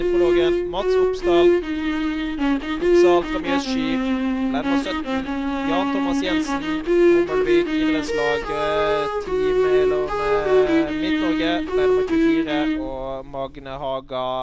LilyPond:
\new Staff \with { instrumentName = "viola" } { \time 4/4 \tempo 4 = 149 f'2 fis'4 f'4 | dis'2 cis'8 dis'8 f'4 | dis'8 cis'8 c'2~ c'8 cis'8 | dis'8 c'8 cis'2~ cis'8 dis'8 |
cis'8 dis'8 f'4 fis'8 f'8 dis'4 | ais'4 gis'2 fis'4~ | fis'4 gis'4 fis'8 e'8 dis'4~ | dis'4 fis'4 e'4 dis'4 | }